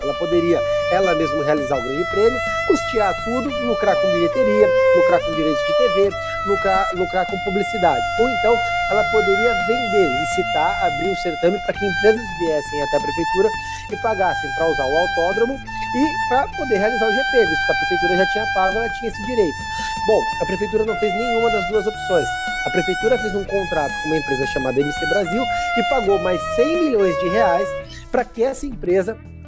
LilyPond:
\new Staff \with { instrumentName = "violin" } { \time 4/4 \tempo 4 = 69 d''2 e''2 | d''4 c''4 d''4 e''4 | f''1~ | f''4. g''8 a''2 |
g''2 a''4 g''4~ | g''2 a''2 | f''4 fis''2 gis''4~ | gis''8 fis''8 f''4 dis''4 cis''4 | }